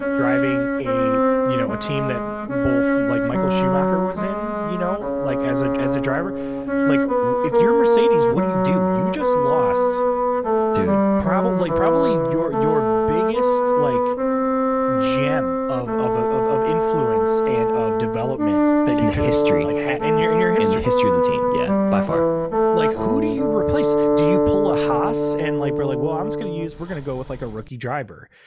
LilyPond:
\new Staff \with { instrumentName = "bassoon" } { \time 4/4 \tempo 4 = 72 cis'4 c'4 gis4 cis'4 | fis4 gis4 cis2 | cis'8 b8 ais4 fis4 b4~ | b8 a8 g8 fis8 e4 a4 |
b4 c'2 a4~ | a2 d'4 d4 | a4 b4 g8 e8 a8 a,8 | d1 | }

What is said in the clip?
driving a you know a team that both like Michael Schumacher was in, you know, like as a as a driver. Like if you're Mercedes, what do you do? You just lost Dude. probably like probably your your biggest like gem of of of of influence and of development that you In the history. like had in your in your history In the history of the team. Yeah. By far. like who do you replace do you pull a haas and like we're like well i'm just gonna use we're gonna go with like a rookie driver